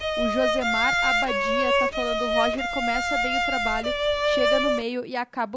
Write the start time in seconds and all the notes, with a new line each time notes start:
0.00 D#5
0.61 F5
1.27 C#5
1.92 D#5
2.57 F5
3.83 D5